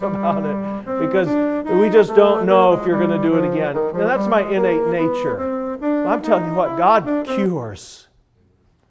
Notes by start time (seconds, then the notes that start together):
0.00 G3
0.85 C4
1.24 D4
1.64 D#4
2.07 A3
2.47 A#3
2.69 G#3
2.90 G3
3.29 F3
3.72 D#3
3.92 F3
4.14 G3
4.34 G#3
4.54 A#3
4.96 B3
5.36 C4
5.80 D4
6.22 D#4
6.62 E4
7.04 D4
7.26 C4